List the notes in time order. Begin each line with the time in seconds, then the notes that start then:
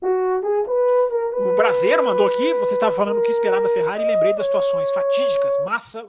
0.02 F#4
0.43 G#4
0.67 B4
1.10 A#4
1.32 B4
3.05 A#4
3.95 D#5
4.38 C#5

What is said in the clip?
O Brasileiro mandou aqui, você estava falando o que esperar da Ferrari e lembrei das situações fatídicas. Massa